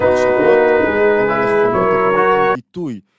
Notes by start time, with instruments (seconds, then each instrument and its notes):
0.00 tuba B3, trombone D#4, horn F#4, trumpet B4
0.42 tuba A#3
0.83 tuba G#3, horn G#4
1.27 trombone E4
1.72 tuba F#3, horn A#4, trumpet C#5
2.15 trombone F#4